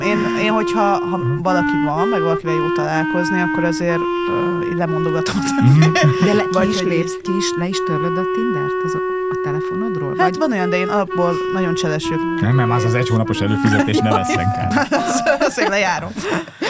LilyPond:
\new Staff \with { instrumentName = "clarinet" } { \time 4/4 \tempo 4 = 125 f'2. d'4 | g'4 f'4 dis'2 | f'2 fis'4 cis'4 | fis'2. f'4 |
fis'1~ | fis'2 gis'4 fis'4~ | fis'4 e'4 fis'4. e'16 dis'16 | cis'4 b2 ais4 | }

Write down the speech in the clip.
Én, én hogyha ha valaki van, meg valakivel jó találkozni, akkor azért uh, így Mhm. többit. De le, ki, Vagy is hogy lépsz, ki is, le is törlöd a Tindert az a, a telefonodról? Hát Vagy van olyan, de én alapból nagyon cseles vagyok. Nem, mert az az egy hónapos előfizetés ne lesz inkább. Azt én lejárom.